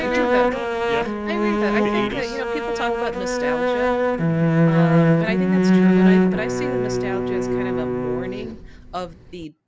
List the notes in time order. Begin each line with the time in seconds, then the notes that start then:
0.00 B3
0.52 A#3
1.05 G#3
2.11 A#3
3.13 B3
4.19 E3
5.27 F#3
6.34 B2